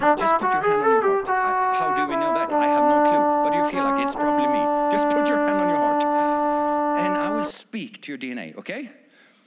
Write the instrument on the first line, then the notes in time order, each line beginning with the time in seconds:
trombone
0.00 D4
0.20 E4
0.42 F#4
0.62 G#4
0.82 A4
1.02 G4
1.27 F#4
2.09 E4
2.49 D4
3.72 C#4
4.17 D4